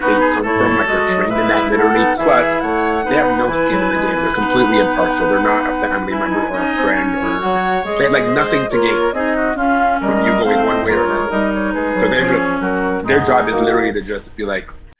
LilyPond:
<<
  \new Staff \with { instrumentName = "flute" } { \time 4/4 \tempo 4 = 138 b'4 cis''4 dis''4 e''4 | fis''4 e''4 fis''2 | gis''2 fis''2~ | fis''2 gis''2~ |
gis''4 fis''4 dis''2 | cis''4 dis''4 f''4 dis''4 | f''8 dis''8 cis''4 dis''8 cis''8 b'4 | cis''4 ais'4 gis'4 fis'4 | }
  \new Staff \with { instrumentName = "oboe" } { \time 4/4 fis'8 gis'8 a'2 b'4 | a'4 gis'4 cis''4 b'4~ | b'1~ | b'2. dis''4 |
cis''2. c''4 | ais'4 gis'8 fis'8 f'4 ais'4 | c''4 ais'2 gis'4~ | gis'4 fis'4 dis'2 | }
  \new Staff \with { instrumentName = "clarinet" } { \time 4/4 dis'4 e'4 fis'4 e'4~ | e'8 dis'8 e'2 dis'4 | e'2 dis'2~ | dis'2 e'4 dis'4~ |
dis'8 e'8 fis'4 gis'2 | f'4 dis'4 cis'2 | c'4 f'4 dis'2 | cis'2 b4 ais4 | }
  \new Staff \with { instrumentName = "bassoon" } { \time 4/4 b4 a4 gis8 fis8 gis4 | a8 b8 e4 a4 b4 | e8 fis8 gis8 e8 b2~ | b2 e'8 dis'8 cis'8 c'8 |
cis'4 fis4 gis2 | ais4 c'4 cis'4 g4 | a4 ais8 gis8 g4 gis8 fis8 | f4 fis4 gis4 dis4 | }
>>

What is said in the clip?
things come from. Yeah. Like they're trained in that literally. Plus, they have no skin in the game. They're completely impartial. They're not a family member or a friend or they have like nothing to gain from you going one way or another way. So they're just their job is literally to just be like,